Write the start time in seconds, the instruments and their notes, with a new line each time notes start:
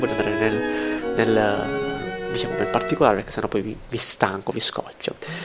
0.00 tuba C#4, cello E4, horn G#4, violin G#5
0.50 tuba B3, cello D#4
0.99 tuba A#3, cello C#4, horn F#4, violin F#5
1.49 tuba G#3, horn G#4
2.00 tuba F#3, cello F#4, horn A#4
2.50 violin E5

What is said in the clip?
voglio andare nel, nel diciamo nel particolare perché sennò poi vi, vi stanco, vi scoccio.